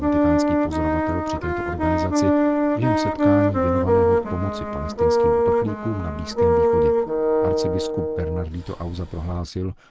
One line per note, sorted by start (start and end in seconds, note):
0.00 0.69 D4
0.69 1.40 D#4
1.41 1.76 F4
1.78 2.09 D#4
2.09 2.80 D4
2.80 3.16 D#4
3.17 3.52 D4
3.53 3.85 C4
3.85 4.21 A#3
4.24 4.94 G#3
4.97 5.64 A#3
5.64 6.35 G#3
6.35 7.05 A#3
7.05 8.46 D#3